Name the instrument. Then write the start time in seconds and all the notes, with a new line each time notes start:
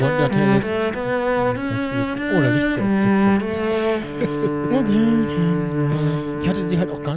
cello
0.00 B3
0.30 G3
0.62 A3
0.94 B3
1.55 C#4
2.17 D4
2.79 G3
3.40 A3
4.03 D3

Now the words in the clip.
wollen die Datei ersetzen. Ich so, wie was ersetzen? Oh, da liegt sie auf Desktop. okay, dann, ja. Ich hatte sie halt auch gar